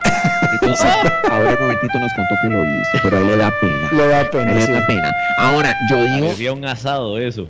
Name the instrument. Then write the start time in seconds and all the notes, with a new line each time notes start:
trumpet
0.00 F5
0.65 E5
1.24 D5
1.88 G5
2.17 F5
2.49 E5
3.10 D5
4.36 E5
4.95 F5
5.58 G5